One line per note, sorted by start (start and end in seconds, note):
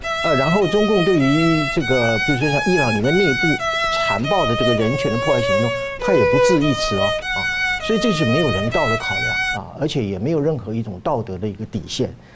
0.03 0.61 E5
0.61 1.19 D#5
1.19 1.79 E5
1.80 2.40 F#5
2.40 3.00 G#5
3.04 3.59 F#5
3.59 4.19 E5
4.24 4.79 D#5
4.79 5.99 C#5
5.99 6.59 B4
6.61 7.21 D#5
7.21 7.79 F#5
7.79 8.69 D#5
8.71 9.00 E5
9.00 9.58 F#5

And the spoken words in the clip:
呃，然后中共对于这个比如说像伊朗里面内部残暴的这个人权的迫害行动，他也不置一词哦啊。所以这是没有人道的考量啊，而且也没有任何一种道德的一个底线。